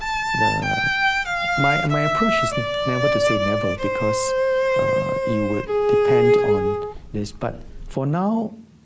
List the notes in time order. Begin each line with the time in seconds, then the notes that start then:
0.00 A5
0.62 G5
1.25 F5
1.89 E5
2.51 D5
3.78 C5
5.66 G#4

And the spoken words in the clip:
The, my, my approach is never to say never because uh, you would depend on this. But for now,